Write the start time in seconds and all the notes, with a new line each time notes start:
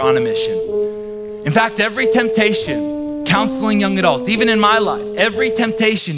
0.00 A3
0.66 G#3
1.98 A3
2.65 D4
3.33 C4
4.00 B3
4.36 A3
4.66 G#3
5.33 A3